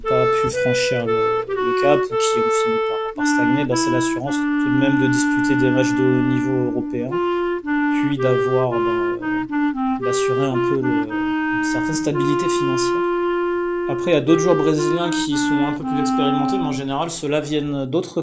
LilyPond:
\new Staff \with { instrumentName = "clarinet" } { \time 4/4 \tempo 4 = 114 a'4 b'4 a'8. g'16 fis'4 | a'2 d'4 e'4 | d'1~ | d'4. f'4 d'4 g'8~ |
g'8 f'4 dis'8 d'8 c'8 g'4 | f'8 d'8 dis'2 f'4~ | f'2. g'4 | f'8 dis'8 d'4 c'2 | }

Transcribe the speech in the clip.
pas pu franchir le, cap ou qui ont fini par, stagner, bah, c'est l'assurance tout de même de disputer des matchs de haut niveau européen, puis d'avoir bah, euh, d'assurer un peu une certaine stabilité financière. Après, il y a d'autres joueurs brésiliens qui sont un peu plus expérimentés, mais en général, ceux-là viennent d'autres